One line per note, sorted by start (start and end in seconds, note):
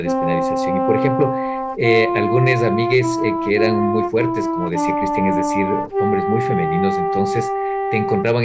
0.00 1.76 C4
1.78 2.95 F4
2.95 3.51 E4
3.51 4.10 F4
4.12 4.70 E4
4.70 5.87 D4
5.90 8.25 G4